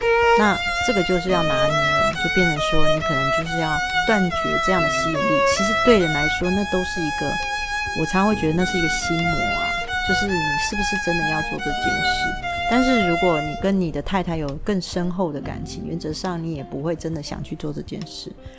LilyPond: \new Staff \with { instrumentName = "violin" } { \time 4/4 \tempo 4 = 140 ais'4 f''2 dis''4 | e''4 fis''4 dis''4 e''4 | fis''2 e''2 | cis''4 e''4 fis''4 gis''4~ |
gis''1 | fis''4 f''2 fis''4 | a''4 gis''2 fis''4~ | fis''4 f''2. | }